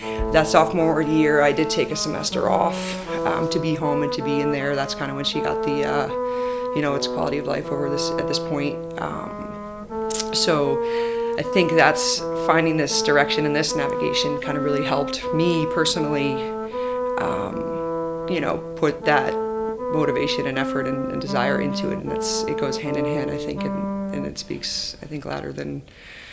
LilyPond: \new Staff \with { instrumentName = "bassoon" } { \time 4/4 \tempo 4 = 79 a,4 a4. gis8 fis4 | e4 b8 a8 gis4 a4 | b4 b,4 e2 | gis4 a4 ais4 b4 |
e4 a4 b4 c'4 | b4 a4 b4 e4~ | e4 a4 b4 c'4 | g4 a4 d4 g4 | }